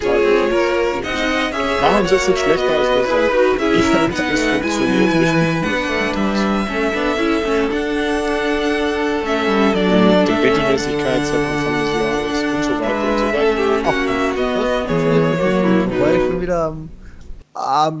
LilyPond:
<<
  \new Staff \with { instrumentName = "violin" } { \time 4/4 \tempo 4 = 117 cis''2 fis''4 e''4 | fis''8 e''8 dis''4 b'4 e''4 | fis''4 gis''2 fis''4 | e''2. fis''4~ |
fis''2 e''4 d''4 | e''4 fis''2.~ | fis''4 e''2 fis''8 e''8 | dis''4 cis''2 b'4 | }
  \new Staff \with { instrumentName = "violin" } { \time 4/4 gis'4 ais'4 dis''4 cis''4~ | cis''4 b'2 gis'8 ais'8 | b'1~ | b'4 a'2.~ |
a'1~ | a'1~ | a'4 b'4 a'8 g'8 fis'4~ | fis'4 gis'4 fis'8 e'8 dis'4 | }
  \new Staff \with { instrumentName = "viola" } { \time 4/4 f'2 dis'4 gis'4 | fis'2 gis'8 fis'8 e'4 | dis'4 e'2 d'4~ | d'4 cis'8 d'8 e'8 cis'8 d'4~ |
d'2 cis'4 d'4~ | d'8 cis'8 d'2.~ | d'2 cis'2 | b2 ais4 fis4 | }
  \new Staff \with { instrumentName = "cello" } { \time 4/4 cis'8 c'8 ais4 c'4 cis'8 b8 | ais4 b4 e'8 dis'8 cis'4 | b8 a8 gis8 fis8 e4 b8 a8 | g4 a8 b8 cis'8 a8 d'4~ |
d'2 a8 g8 fis4 | a4 d2. | d'4 gis4 a4 ais4 | b4 e4 fis4 b,4 | }
>>